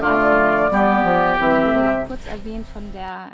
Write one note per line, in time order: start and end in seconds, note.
0.00 0.68 D3
0.00 0.70 A3
0.00 0.70 F4
0.00 1.37 D5
0.70 1.03 G3
0.70 1.38 B3
0.70 2.09 G4
1.03 1.37 F3
1.38 1.72 E3
1.38 2.06 C4
1.38 2.08 E5
1.72 2.06 C3